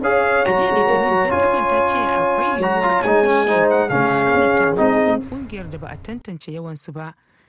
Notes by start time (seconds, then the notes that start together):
0.00 C#4 G#4 C#5 F5
0.45 F#3 F#4 A#5
0.70 G#3
0.86 A#3
1.08 F#3
1.29 C#4 F4 G#5
2.58 F#3 F#4 A#5
2.82 F4
3.02 G#3 D#4 G#5
3.25 C#4
3.47 D#4 C5
3.69 F#5
3.89 C#3 C#4 G#4 F5
4.34 C#4
4.76 C4 D#4 D#5